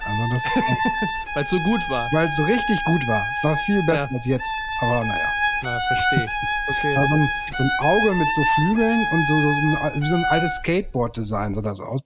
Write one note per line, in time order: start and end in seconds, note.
0.00 1.25 A5
1.26 4.38 G#5
4.38 5.00 A5
5.01 5.63 G#5
5.64 6.26 F#5
6.26 7.51 G#5
7.53 7.81 F#5
7.81 8.11 G#5
8.11 8.73 A5
8.75 10.00 G#5
10.00 10.63 F#5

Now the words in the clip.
Also das, weil es so gut war. Weil es richtig gut war. Es war viel besser ja. als jetzt. Aber naja. Ja, verstehe ich. Okay. so, ein, so ein Auge mit so Flügeln und so, so, so ein, wie so ein altes Skateboard-Design sah das aus.